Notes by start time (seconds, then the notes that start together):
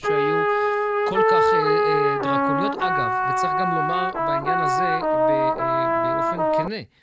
0.03 G#4
1.14 A4
1.65 G#4
2.21 C#4
2.80 F#4
4.14 E4
4.45 F#4
5.01 D#4
5.57 E4
6.37 D#4